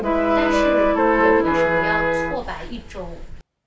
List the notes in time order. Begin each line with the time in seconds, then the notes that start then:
0.00 G#3 E4 B4 E5
0.51 D5
0.94 A3 A4 C5
1.43 E3 G#4 B4